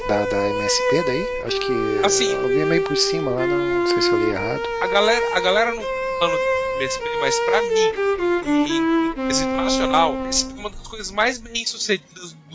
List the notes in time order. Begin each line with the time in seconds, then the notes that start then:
0.00 B4
1.47 G4
3.37 F4
4.35 A#4
5.80 C5
6.99 A#4
7.69 A4
7.95 G4
8.18 F4
8.45 D4
8.68 E4
9.15 C4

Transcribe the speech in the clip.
Da, da MSP daí? Acho que. Assim- Eu vi meio por cima lá, não, não sei se eu li errado. A galera, a galera não falando do MSP, mas pra mim, e, e no quesito nacional, esse é uma das coisas mais bem sucedidas